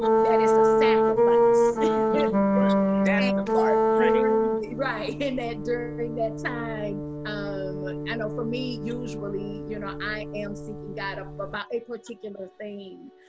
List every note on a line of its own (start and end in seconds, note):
0.00 1.15 A3
1.15 1.73 A#3
1.75 2.31 A3
2.31 3.45 G3
3.45 4.60 A3
4.61 11.53 D3